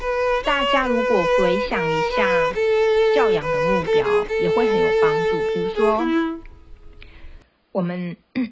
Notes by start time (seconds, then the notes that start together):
0.00 B4
0.44 C#5
0.82 B4
1.71 A#4
2.10 B4
2.55 A4
3.41 B4
3.86 A4
4.04 G#4
4.28 A4
5.74 G#4
5.98 E4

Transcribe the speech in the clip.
大家如果回想一下教养的目标，也会很有帮助。比如说，我们。